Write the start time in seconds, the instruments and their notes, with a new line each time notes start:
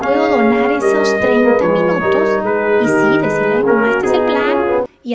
0.00 tuba C#4, trombone C#4, horn G#4, trumpet F5
0.79 tuba G3, horn A#4, trumpet D#5
1.19 tuba G#3, trombone B3, horn B4
1.42 trombone A#3
1.61 tuba F3, trombone G#3, trumpet C#5
2.00 tuba G3, trombone D#4, horn A#4
2.42 tuba G#3, horn G#4, trumpet B4
2.83 tuba D#3, horn G4, trumpet A#4
3.22 tuba G#3, horn G#4, trumpet B4
3.64 tuba A#3, trombone C#4, trumpet A#4
3.83 horn F#4
4.02 tuba B3, trombone D#4, trumpet G#4
4.23 horn F4
4.37 horn D#4
4.43 tuba C#4, trombone C#4, horn F4
4.66 trombone B3